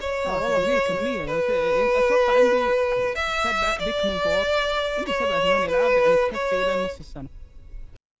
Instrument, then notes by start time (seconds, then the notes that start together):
violin
0.00 C#5
1.27 B4
3.15 E5
3.79 D5
5.06 C#5
5.67 B4
6.33 C#5